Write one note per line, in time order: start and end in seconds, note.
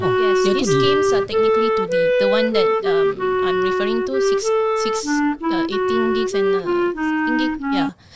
0.00 0.62 F#4
0.64 1.27 G4
1.29 1.88 A4
1.88 2.51 B4
2.51 2.82 A4
2.82 3.14 G4
3.17 4.10 F#4
4.10 4.41 G4
4.41 5.03 A4
5.03 5.35 D4
5.40 5.68 E4
5.68 6.30 F#4
6.30 6.61 G4
6.63 6.93 F4
6.93 7.56 D#4
7.58 7.89 C#4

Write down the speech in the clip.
Oh, Yes, they're these 2D. games are technically 2D. The one that um, I'm referring to, six, six, uh, 18 gigs and uh, 16 gig, yeah,